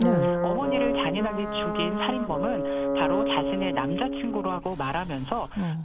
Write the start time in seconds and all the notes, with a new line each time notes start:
0.00 F3
0.60 C#3
1.15 G#3
2.28 C#3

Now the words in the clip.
네. 어머니를 잔인하게 죽인 살인범은 바로 자신의 남자친구로 하고 말하면서 음.